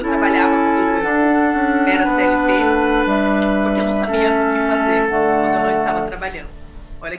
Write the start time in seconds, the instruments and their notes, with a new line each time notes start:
0.00 bassoon C#4, clarinet E4, oboe A4, flute G#5
1.01 clarinet D4, bassoon D4, flute F#5
1.54 bassoon C#4
2.03 bassoon B3, oboe B4
2.57 bassoon A3
3.06 bassoon G3, flute E5
4.07 bassoon A3, clarinet C#4, oboe A4
5.07 bassoon D3, clarinet A3, flute F#5